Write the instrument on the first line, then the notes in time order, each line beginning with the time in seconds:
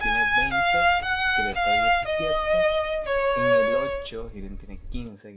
violin
0.00 G#5
0.51 F5
1.02 F#5
1.55 F5
2.05 D#5
3.06 C#5